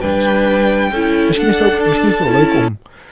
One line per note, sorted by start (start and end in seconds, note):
0.00 0.90 G3
0.00 0.91 D4
0.00 0.90 B4
0.00 1.36 G5
0.90 1.35 C#4
0.90 1.35 E4
0.90 2.68 A4
1.35 2.25 D4
1.35 2.26 D4
1.35 1.79 F#5
1.79 2.68 A5
2.27 2.68 C#4
2.27 2.68 E4